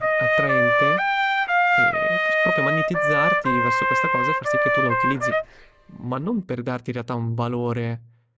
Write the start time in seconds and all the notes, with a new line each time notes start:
0.00 D#5
0.48 D5
0.97 G5
1.47 F5
1.92 D#5
2.93 D5
3.44 C5
4.44 D5
4.89 C5
5.20 D5
5.30 D#5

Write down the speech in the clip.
attraente e proprio magnetizzarti verso questa cosa e far sì che tu la utilizzi, ma non per darti in realtà un valore